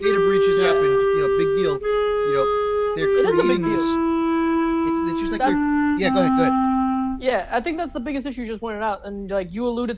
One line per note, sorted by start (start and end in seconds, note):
0.00 1.80 G4
1.80 2.98 G#4
2.98 3.28 G4
3.28 3.58 F4
3.59 5.39 E4
5.40 6.00 D4
6.00 7.20 C4